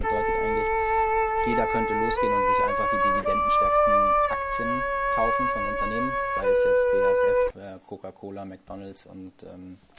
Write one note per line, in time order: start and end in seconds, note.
0.02 2.15 A4
2.15 2.67 B4
2.67 3.21 C#5
3.24 4.28 D5
4.28 6.42 C#5
6.42 7.50 B4